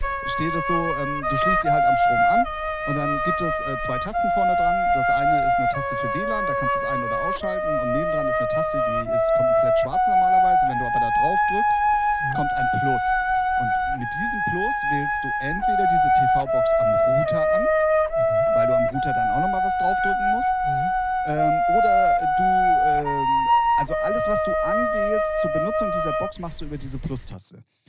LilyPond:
\new Staff \with { instrumentName = "flute" } { \time 4/4 \tempo 4 = 73 cis''4. dis''8 f''4 dis''4~ | dis''4 f''2 cis''4~ | cis''4 dis''2 e''4 | fis''4 gis''2 fis''4~ |
fis''4 gis''2 fis''4 | e''4 dis''4 e''4 fis''4~ | fis''2 f''4 fis''4 | ais''4 dis''2. | }